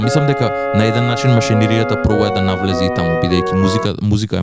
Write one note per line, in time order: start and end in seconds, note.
0.00 1.50 C#4
0.00 2.09 G#4
0.00 2.70 C#5
0.00 2.08 F5
1.50 2.10 B3
2.08 2.70 A#3
2.08 3.59 F#4
2.08 2.69 F#5
2.69 3.28 B3
2.69 3.28 B4
2.69 3.29 D#5
3.28 3.86 F#3
3.28 3.86 A#4
3.28 3.86 C#5
3.59 3.86 E4